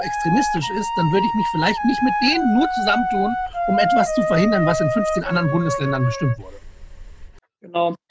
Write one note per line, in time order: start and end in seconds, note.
0.00 0.58 G#5
0.61 1.76 A#5
1.76 2.32 G#5
2.32 3.48 F#5
3.53 4.06 F5
4.06 5.21 D#5
5.23 6.39 C#5